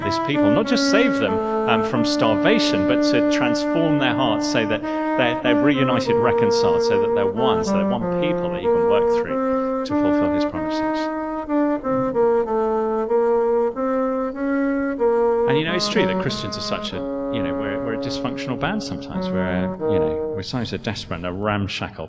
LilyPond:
\new Staff \with { instrumentName = "bassoon" } { \time 4/4 \tempo 4 = 94 e'8 d'8 cis'4 a4 d'4~ | d'2.~ d'8 dis'8~ | dis'8 d'8 c'8 ais2 a8 | g8 f4 ais4 c'4 d'8~ |
d'8 dis'4. d'8 c'8 ais8 a8~ | a8 ais4 c'4 cis'4 ais8~ | ais8 gis8 fis8 gis4 cis4.~ | cis2 fis4 dis4 | }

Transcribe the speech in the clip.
this people, not just save them um, from starvation, but to transform their hearts so that they're, they're, reunited, reconciled, so that they're one, so they're one people that he can work through to fulfill his promises. And you know, it's true that Christians are such a, you know, we're, we're a dysfunctional band sometimes. We're, a, you know, we're sometimes a desperate and a ramshackle